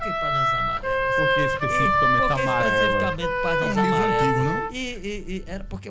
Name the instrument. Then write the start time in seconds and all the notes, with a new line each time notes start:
oboe
0.00 E5
0.83 C5
1.59 D5
2.36 C5
3.20 B4
3.75 A4